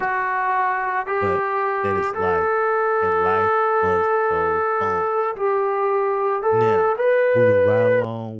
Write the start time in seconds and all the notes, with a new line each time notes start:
0.00 F#4
1.06 G4
2.14 A4
5.36 G4
6.42 A4
6.97 B4